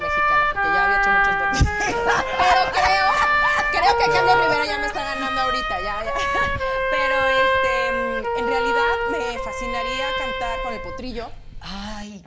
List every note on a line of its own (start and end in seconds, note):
0.00 0.54 D5
0.54 1.64 G4
1.64 1.90 G#4
1.90 2.18 A#4
2.18 2.73 C5
2.74 3.85 D5
3.85 4.66 A#4
4.66 4.93 G#4
4.93 6.04 D#5
6.05 6.59 C#5
6.59 8.23 C5
8.23 9.33 A#4
9.34 10.99 C5